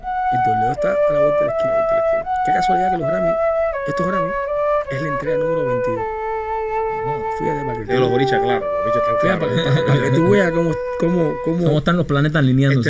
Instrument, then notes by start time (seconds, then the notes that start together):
flute
0.00 F#5
0.75 D5
1.47 E5
2.23 F#5
2.99 E5
3.73 C#5
4.46 D5
4.85 C#5
5.24 B4
5.96 A4
7.86 G4
8.60 D5
9.38 B4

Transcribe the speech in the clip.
El doble 2 está a la vuelta de la A la esquina. vuelta de la esquina. Qué casualidad que los Grammy, estos Grammy, es la entrega número 22. No jodas. Fíjate para que los orichas, claro, los orichas están claros. para, para- para que tú veas cómo, cómo, cómo, ¿Cómo están los planetas alineándose?